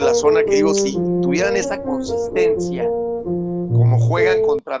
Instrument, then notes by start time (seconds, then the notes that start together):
tuba
0.00 A#3
0.22 A3
0.46 G3
0.94 F3
1.38 A#3
1.61 C#4
1.84 C4
2.08 A#3
2.33 A3
2.55 F3
2.78 A#3
3.25 F3
3.69 A#2
4.16 A3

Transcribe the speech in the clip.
la zona que digo, si tuvieran esa consistencia, como juegan contra